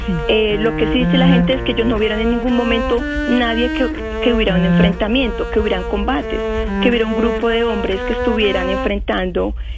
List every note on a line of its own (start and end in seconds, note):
0.00 0.49 A#3
0.50 0.99 D#3
0.99 1.47 F3
1.47 1.97 A#2
1.98 2.48 A#3
2.49 2.98 C4
2.98 3.43 D4
3.43 3.93 D#4
3.97 4.46 A3
4.48 4.93 F3
4.93 6.17 A#3
6.21 6.67 A3
6.67 6.92 G3
6.93 7.41 A3
7.41 7.91 A#3
7.92 8.40 B3
8.40 8.90 C4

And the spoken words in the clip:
Eh, lo que sí dice la gente es que ellos no vieran en ningún momento nadie que, que hubiera un enfrentamiento, que hubieran combates, que hubiera un grupo de hombres que estuvieran enfrentando